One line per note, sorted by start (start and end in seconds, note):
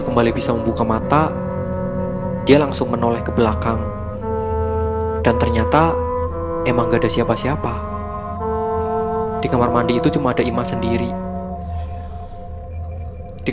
0.00 1.00 C#3
1.00 3.10 F#3
3.11 4.16 G#3
4.20 5.22 A3
5.22 6.27 B3
6.30 7.35 E3
7.36 8.38 G#3
8.38 9.43 A3
9.45 10.50 E3
10.51 11.56 F#3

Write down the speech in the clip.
kembali bisa membuka mata dia langsung menoleh ke belakang dan ternyata emang gak ada siapa-siapa. Di kamar mandi itu cuma ada Ima sendiri. Di